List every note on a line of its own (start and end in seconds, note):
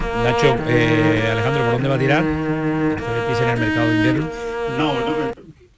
0.00 0.58 A#3
0.58 1.17 D#3
1.18 1.77 A#3
1.79 2.98 D#3
2.99 3.56 A#3
3.56 4.16 D#4
4.17 5.33 A#3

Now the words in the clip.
Nacho, eh, Alejandro, ¿por dónde va a tirar este Betis en el mercado de invierno? No, eh,